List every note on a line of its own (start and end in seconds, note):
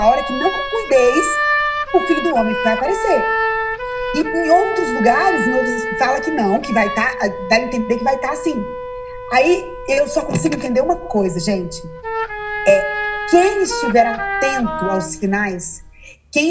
0.00 0.93 C#5
0.95 1.87 D5
1.87 2.34 C#5
2.35 2.82 B4
2.84 3.78 A4
3.78 4.23 B4
4.23 6.59 A4
6.61 7.07 C#5
7.07 12.02 B4
12.02 12.26 A4
12.28 13.68 G#4
13.68 13.92 A#4
13.95 14.17 G#4
14.17 14.62 G4
14.62 15.09 D#4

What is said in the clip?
a hora que não cuideis, o filho do homem vai aparecer. E em outros lugares, em outros, fala que não, que vai estar, tá, dá a entender que vai estar tá assim. Aí eu só consigo entender uma coisa, gente. É quem estiver atento aos sinais, quem